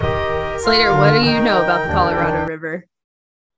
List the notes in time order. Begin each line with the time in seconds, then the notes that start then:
0.00 D#3 G4 A#4 D#5
0.63 F4 F5
0.92 D3
1.24 D#3 D#4 G5
1.85 D#2 D4
2.20 D#3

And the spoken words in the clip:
Slater, what do you know about the Colorado River?